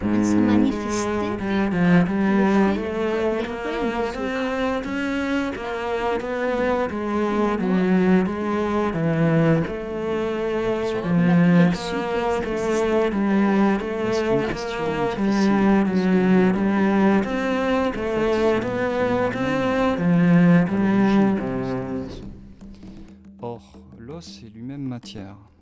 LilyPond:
\new Staff \with { instrumentName = "cello" } { \time 4/4 \tempo 4 = 87 gis,4 gis4 g8 f8 g4 | a4 ais4 c'4 cis'4 | ais4 b4 gis4 fis4 | gis4 e4 a2 |
f4 ais4 a4 g4 | a4 ais4 g4 fis4 | g4 c'4 a4 b4 | c'4 f4 g4 c4 | }